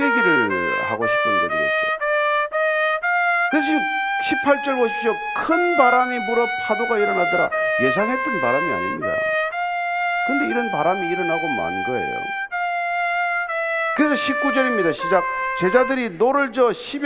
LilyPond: \new Staff \with { instrumentName = "trumpet" } { \time 4/4 \tempo 4 = 120 ais'4 c''4 d''4 dis''4 | d''4 dis''4 f''4 g''4~ | g''4 gis''2 f''4 | fis''2 f''4 dis''4 |
c''2 dis''4 f''4~ | f''4 g''2.~ | g''4 f''2 e''4 | d''2 c''2 | }